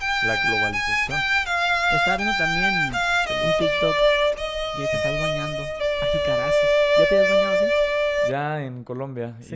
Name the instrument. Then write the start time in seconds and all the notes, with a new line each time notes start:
violin
0.00 G5
0.72 G#5
1.10 G5
1.46 F5
2.18 G5
2.92 F5
3.26 D#5
3.60 D5
4.37 D#5
5.80 D5